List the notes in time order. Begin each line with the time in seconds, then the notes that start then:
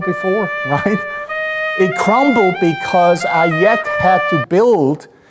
0.00 D5
1.28 D#5
1.91 F5
2.54 G5
3.20 F5
3.50 D#5
3.84 D5